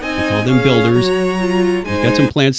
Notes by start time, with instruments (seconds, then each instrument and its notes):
0.00 cello C4, viola D#4, violin D#5 G#5
0.46 cello C#4, viola G#4, violin C#5 F5
0.93 cello F#3, viola F#4, violin A#5
1.39 viola F4
1.81 cello G#3, viola D#4, violin C5 G#5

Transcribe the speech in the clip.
We call them builders. We've got some plans.